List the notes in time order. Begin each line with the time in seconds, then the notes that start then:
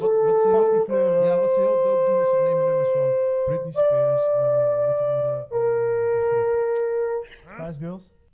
0.00 A4
0.89 C5
3.74 D5
5.51 A#4